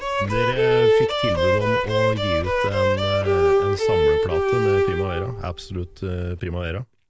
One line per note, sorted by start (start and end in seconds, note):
0.00 0.27 C#5
0.28 0.55 B4
0.56 1.08 A4
1.08 1.35 D5
1.35 1.60 C5
1.60 1.87 B4
1.88 2.15 C5
2.17 2.44 D5
2.44 2.71 B4
2.72 2.97 C5
2.97 3.24 D5
3.24 3.77 G4
3.78 4.28 A4
4.28 5.35 G4